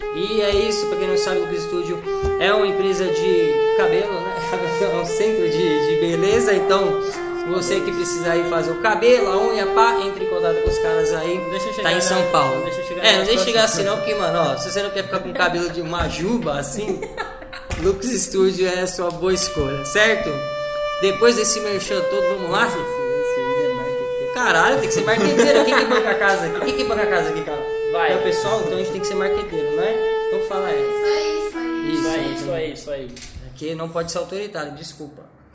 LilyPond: \new Staff \with { instrumentName = "violin" } { \time 4/4 \tempo 4 = 59 gis'2 g'4 a'4 | ais'4 a'4 g'4 f'4~ | f'4 g'4 a'4 c''4~ | c''4 d''2 c''4~ |
c''2. d''4~ | d''4. c''8 b'2 | a'2 gis'4 a'4~ | a'8 gis'8 a'4 gis'4 e'4 | }